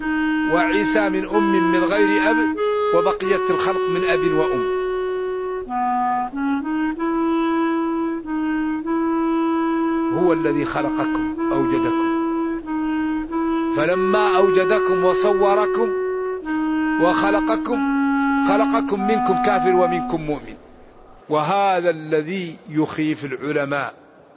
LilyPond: \new Staff \with { instrumentName = "clarinet" } { \time 4/4 \tempo 4 = 95 dis'2 e'4 dis'4 | gis'4 fis'2.~ | fis'4 b4 cis'8 dis'8 e'4~ | e'4 dis'4 e'2~ |
e'4 dis'4 e'2 | dis'4 e'4 fis'2~ | fis'2 dis'2 | cis'2 b2 | }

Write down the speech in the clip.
وعيسى من أم من غير أب وبقية الخلق من أب وأم. هو الذي خلقكم أوجدكم. فلما أوجدكم وصوركم وخلقكم خلقكم منكم كافر ومنكم مؤمن. وهذا الذي يخيف العلماء